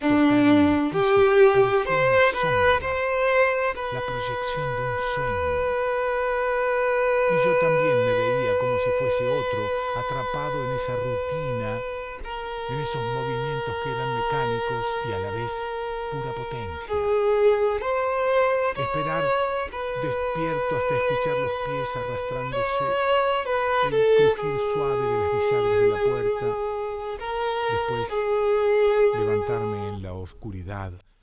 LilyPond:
\new Staff \with { instrumentName = "violin" } { \time 4/4 \tempo 4 = 64 d'4 g'4 c''8 b'8 c''4 | b'1~ | b'1~ | b'4 ais'2.~ |
ais'2 gis'4 c''4 | cis''4 b'2. | cis''4 b'8 a'8 gis'2~ | gis'4 ais'4 gis'2 | }